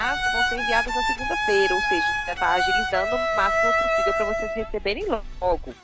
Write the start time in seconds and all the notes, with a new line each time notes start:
0.00 F#5
0.57 G#5
0.88 A5
1.18 G#5
2.36 F#5
2.93 E5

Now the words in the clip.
vão ser enviadas na segunda-feira, ou seja, já tá agilizando o máximo possível para vocês receberem logo.